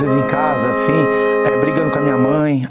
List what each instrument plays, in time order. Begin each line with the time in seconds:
0.00 tuba G#3, trombone C4, horn G#4, trumpet D#5